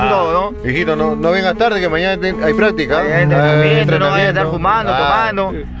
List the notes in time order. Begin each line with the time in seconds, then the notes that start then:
0.00 G#3
0.77 A3
1.53 G#3
2.32 A3
3.10 D3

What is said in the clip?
Ah. Todo, ¿no? Hijito, no, no vengas tarde que mañana ten- hay práctica. Hay Hay entrenamiento, no vaya a estar entrenamiento. fumando, Ah. tomando.